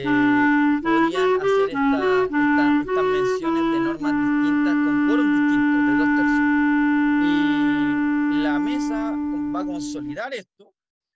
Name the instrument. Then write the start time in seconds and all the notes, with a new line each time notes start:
clarinet
0.03 D4
0.82 E4
1.11 F#4
1.40 G4
1.71 C#4
1.98 F#4
2.29 D4
2.84 F#4
3.39 E4
3.99 D4